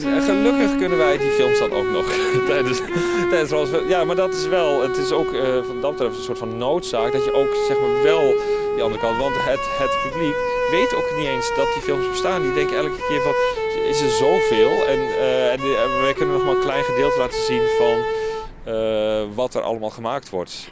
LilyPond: \new Staff \with { instrumentName = "violin" } { \time 4/4 \tempo 4 = 104 cis'4. fis'8 gis'4 fis'4~ | fis'4 f'4 fis'2~ | fis'1 | gis'2.~ gis'8 ais'8 |
b'8 cis''4 b'2 ais'8~ | ais'8 fis'2 b'4 a'8~ | a'2. cis''4 | fis'4 b'4 a'2 | }